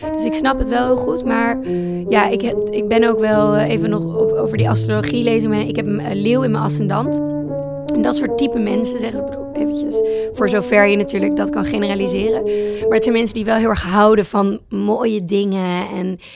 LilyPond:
\new Staff \with { instrumentName = "tuba" } { \time 4/4 \tempo 4 = 145 dis'4 c'4 b4 c'4 | f4 g4 gis4 a4 | d4 e4 a4 a,4 | d1~ |
d4 d'4 cis'4 d'4 | ais4 b4 cis'4 d'4 | a4 b4 cis'4 d'4~ | d'8 cis'8 b8 a8 gis4 a4 | }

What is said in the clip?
Dus ik snap het wel heel goed, maar ja, ik, heb, ik ben ook wel eh, even nog op, over die astrologie lezen. Ik heb een leeuw in mijn ascendant. En dat soort type mensen, zeggen ze, bedoel, eventjes, voor zover je natuurlijk dat kan generaliseren. Maar het zijn mensen die wel heel erg houden van mooie dingen en